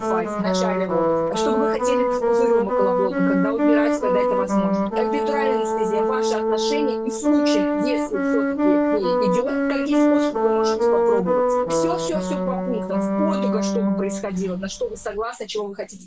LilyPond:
\new Staff \with { instrumentName = "bassoon" } { \time 4/4 \tempo 4 = 135 a8 gis8 fis4 e4 a4 | b4 ais4 b4 cis'4 | d'4 b4 g4 a4~ | a1~ |
a16 d'2 cis'4 d'8.~ | d'16 b4 cis'4 d'4 a8.~ | a16 ais4 b4 e4 fis8.~ | fis4 g2. | }